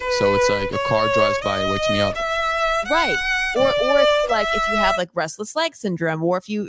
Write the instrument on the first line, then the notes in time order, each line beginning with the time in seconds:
violin
0.00 B4
0.72 C#5
1.41 D#5
2.15 E5
2.85 F#5
3.55 D5
4.28 E5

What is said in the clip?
So it's like a car drives by, it wakes me up. right or or if you like if you have like restless leg syndrome or if you